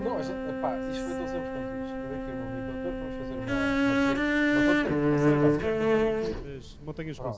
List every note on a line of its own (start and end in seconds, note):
0.00 3.47 C4
3.47 4.16 C#4
4.16 4.86 D4
4.89 5.59 D3
5.61 6.31 A3